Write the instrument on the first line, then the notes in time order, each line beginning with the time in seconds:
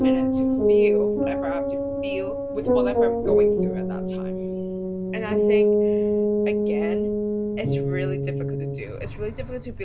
tuba
0.00 C4
0.58 G#3
1.16 C#4
2.66 B3
2.94 A#3
3.26 G#3
3.56 F#3
5.29 G#3
7.64 C#3